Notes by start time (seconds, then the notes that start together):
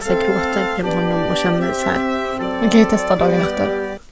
0.00 A3 C4 A4 F5
0.79 B3 D4 G4 D5
1.57 C4 E5
1.63 C4
2.38 F#3 A4 D5
3.16 G3 B3 G4